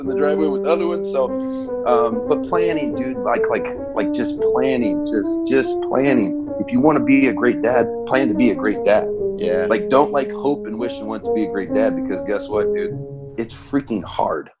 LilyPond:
\new Staff \with { instrumentName = "tuba" } { \time 4/4 \tempo 4 = 144 g2. c'4 | b8 a8 b8 c'8 a8 d'8 c'8 b8 | a8 b8 cis'8 d'4 a4 d'8~ | d'8 e'4 f'4 d'4 cis'8~ |
cis'8 d'2 ais4 dis'8 | d'8 c'8 ais8 gis8 g8 gis4.~ | gis2 cis'4 ais4 | c'4 cis'4 gis4 cis4 | }